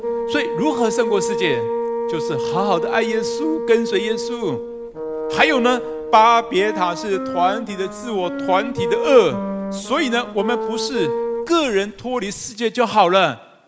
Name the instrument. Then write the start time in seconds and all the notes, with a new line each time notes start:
bassoon
0.00 A#3
4.94 D#3
6.56 D#4
7.10 C4
7.65 G#3
8.19 C#4
8.75 A#3
9.29 G3
9.82 G#3
10.35 A3
10.92 A#3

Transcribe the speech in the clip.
所以，如何胜过世界？就是好好的爱耶稣，跟随耶稣。还有呢，巴别塔是团体的自我，团体的恶。所以呢，我们不是个人脱离世界就好了。